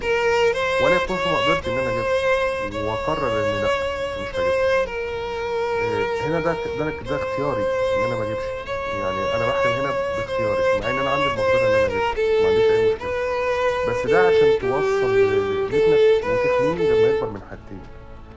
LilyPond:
\new Staff \with { instrumentName = "violin" } { \time 4/4 \tempo 4 = 111 ais'4 c''4 cis''4 c''4~ | c''4 cis''2. | c''4 ais'2.~ | ais'4 c''2. |
cis''2. c''4 | cis''4 c''4 ais'8 a'4. | b'2 a'4 g'4~ | g'4 a'4 b'4 a'4 | }